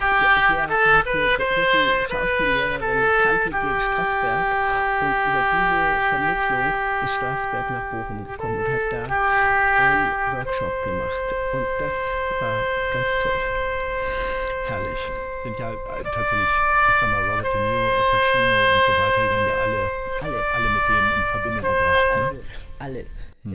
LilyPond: \new Staff \with { instrumentName = "oboe" } { \time 4/4 \tempo 4 = 86 g'4 a'8 b'8 c''4 b'4 | a'4 g'2.~ | g'1 | a'4 g'2 c''4~ |
c''1~ | c''2. d''4~ | d''4 c''2.~ | c''4 d''2 c''4 | }